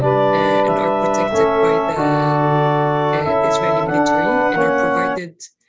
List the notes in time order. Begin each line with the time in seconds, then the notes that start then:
0.00 G3 D4 B4 D5
0.66 E5
1.31 A3 C#4 A4
1.96 D3 F#4 D5
3.24 C#4 E4 E5
3.87 D4 F#5
4.22 B4
4.54 A#3 C#4 C#5